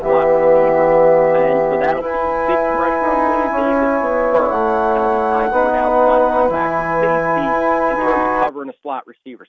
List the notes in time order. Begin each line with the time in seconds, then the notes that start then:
0.00 E3 B3 G4 E5
1.99 E4 B4 G#5
3.01 D#4
3.50 C#4 C#5
4.00 B3
4.49 A3 F#5
5.50 B3 D#4 B4
6.49 E3 E4 G#5
7.50 E4
7.96 D#4 F#4